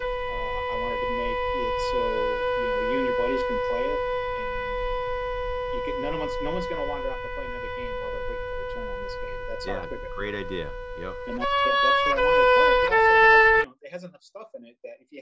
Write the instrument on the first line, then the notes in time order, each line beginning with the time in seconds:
oboe
0.00 B4
11.40 C#5
12.16 B4
12.90 A4